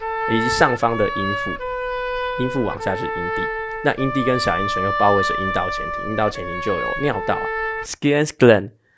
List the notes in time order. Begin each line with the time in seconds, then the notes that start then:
0.00 A4
0.80 C#5
1.59 B4
2.78 A4
3.96 D5
6.33 C#5
7.12 A4